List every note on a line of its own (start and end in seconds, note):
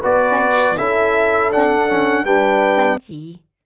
0.00 0.78 B3
0.00 0.76 F#4
0.00 0.74 B4
0.00 0.77 D5
0.77 1.52 C#4
0.77 1.51 E4
0.77 2.24 A4
0.77 1.51 E5
1.51 1.88 D4
1.51 2.24 D4
1.51 2.25 F#5
1.88 2.25 C#4
2.24 2.98 G3
2.24 2.98 D4
2.24 2.98 B4
2.24 2.98 G5